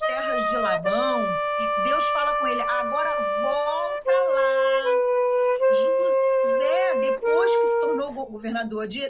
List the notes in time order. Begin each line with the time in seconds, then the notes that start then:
0.00 D#5
0.83 D5
4.05 C5
4.82 B4
5.59 C5
7.21 A#4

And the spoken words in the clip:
terras de Labão, Deus fala com ele: agora volta lá. José, depois que se tornou governador de,